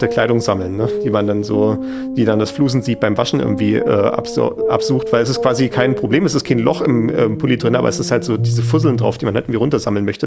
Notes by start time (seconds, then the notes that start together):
0.00 A#3
0.77 G#3
1.51 C4
2.26 C#4
3.42 C4
3.78 A#3
4.56 A3
5.33 A#3
5.69 G#3
6.07 F#3
6.47 F3
6.81 D#3
7.60 F3
8.35 A#2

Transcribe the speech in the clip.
der Kleidung sammeln, ne? die man dann so, die dann das Flusensieb beim Waschen irgendwie äh, absucht, weil es ist quasi kein Problem, es ist kein Loch im ähm, Pulli drin, aber es ist halt so diese Fusseln drauf, die man halt irgendwie runtersammeln möchte.